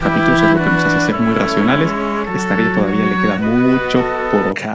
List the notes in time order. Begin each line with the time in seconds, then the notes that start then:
0.00 E3 E4 G4 B4
0.55 D4 F#4
1.11 A3 C#4 E4 C#5
1.71 G#3
2.24 F#3 F#4 A4
2.86 C#5
3.38 B3 B4 D#5
3.97 A4